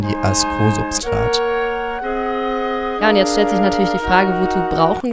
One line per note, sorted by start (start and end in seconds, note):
0.00 1.02 G#3
0.00 1.00 D#4
0.00 1.01 C5
0.00 1.01 G#5
1.01 2.01 A#3
1.01 2.01 A#4
1.01 2.01 C#5
1.01 3.00 F#5
2.01 2.98 C4
2.01 4.01 G#4
2.01 3.02 D#5
2.98 3.98 D4
2.98 5.00 A#4
2.98 4.00 F5
4.00 5.00 D#4
4.00 5.00 F#4
4.00 5.00 F#5